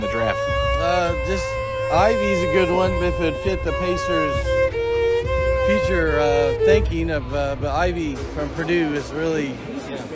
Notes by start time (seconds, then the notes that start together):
0.00 C#5
1.03 C5
3.67 C#5
4.44 C5
4.72 A#4
5.24 C5
6.06 A#4
6.58 A4